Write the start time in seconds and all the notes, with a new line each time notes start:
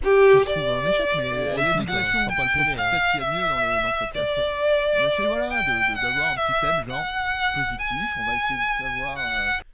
0.03 G4
0.46 D5
1.57 E5
1.87 F#5
2.29 G5
2.77 F5
3.19 E5
4.14 D5
5.49 G5
5.95 F#5
6.37 E5
6.89 F#5
7.78 G#5
9.15 F#5